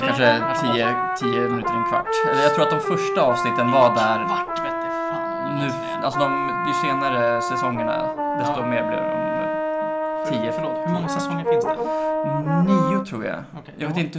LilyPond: \new Staff \with { instrumentName = "trombone" } { \time 4/4 \tempo 4 = 147 cis'8 d'8 e'4 fis'4 g'4 | f'4 a'2 g'4 | f'2. e'4~ | e'2. f'4~ |
f'2. dis'4 | d'4 dis'2.~ | dis'2. cis'4 | ais8 dis'16 ais16 dis'4. cis'8 c'4 | }